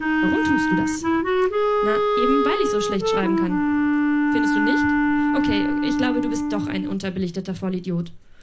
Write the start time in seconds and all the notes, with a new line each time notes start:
0.00 D#4
1.01 E4
1.23 F#4
1.49 G#4
2.99 A4
3.23 E4
3.47 D4